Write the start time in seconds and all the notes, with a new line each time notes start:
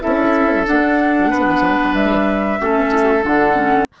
0.00 C#4 E4 A4 E5
0.66 D4 F#5
1.30 B3 B4
1.93 G3 E5
2.59 A3 C#4 A4
3.22 D3 D4 F#5
3.54 C#4